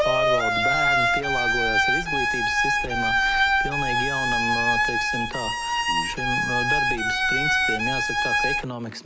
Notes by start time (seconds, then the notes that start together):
0.00 D#5
0.39 F5
1.23 G5
2.05 G#5
2.89 G5
3.71 G#5
5.32 A#5
6.16 G#5
6.97 F#5
7.79 G#5